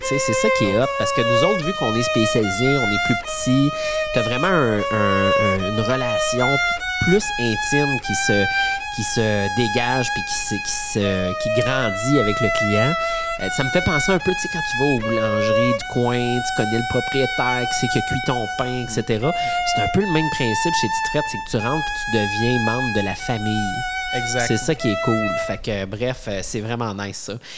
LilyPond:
\new Staff \with { instrumentName = "violin" } { \time 4/4 \tempo 4 = 75 c''4 cis''4 dis''4 f''4 | dis''2 cis''4 dis''4 | f''8 fis''8 gis''4 g''4 gis''4~ | gis''4.~ gis''16 dis''4 e''4~ e''16~ |
e''8. fis''4 gis''4 cis''4 fis''16~ | fis''1 | f''4 a''2 gis''4~ | gis''4 fis''2 e''4 | }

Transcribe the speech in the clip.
Tu sais, c'est ça qui est hot. Parce que nous autres, vu qu'on est spécialisés, on est plus petits, tu as vraiment un- un- un- une relation plus intime qui se, qui se dégage puis qui, se, qui, se- qui grandit avec le client. Euh, ça me fait penser un peu, tu sais, quand tu vas aux boulangeries du coin, tu connais le propriétaire, qui c'est qui a cuit ton pain, etc. C'est un peu le même principe chez Titret, c'est que tu rentres puis tu deviens membre de la famille. Exact. C'est ça qui est cool. Fait que, bref, euh, c'est vraiment nice, ça.